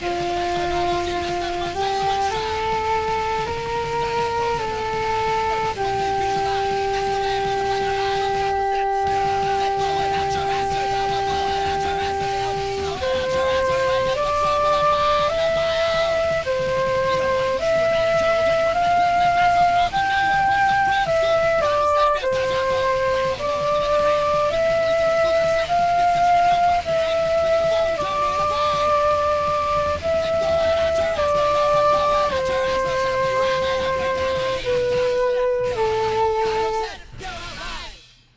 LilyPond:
\new Staff \with { instrumentName = "flute" } { \time 4/4 \tempo 4 = 52 f'4. g'8 a'4 ais'4 | a'4 g'2.~ | g'2.~ g'16 c''8.~ | c''16 d''4 e''4 c''4 e''8.~ |
e''16 f''4 g''4 e''8 d''8 c''8.~ | c''16 d''4 e''4 f''4 e''8.~ | e''16 d''4.~ d''16 e''4 d''4 | c''2 b'4 a'4 | }